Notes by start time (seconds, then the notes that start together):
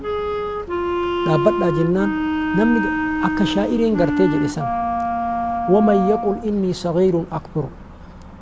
0.00 G#4
0.67 F4
1.94 D#4
3.90 D4
4.56 A#3